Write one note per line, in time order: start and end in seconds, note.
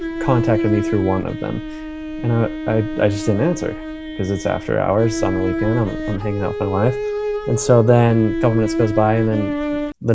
0.00 1.24 E4
1.26 4.97 D#4
4.98 5.86 E4
5.86 6.17 D#4
6.19 8.05 G#4
8.07 9.30 E4
9.30 9.92 D4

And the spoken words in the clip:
contacted me through one of them, and I I, I just didn't answer because it's after hours. It's on the weekend. I'm I'm hanging out with my wife, and so then a couple minutes goes by, and then the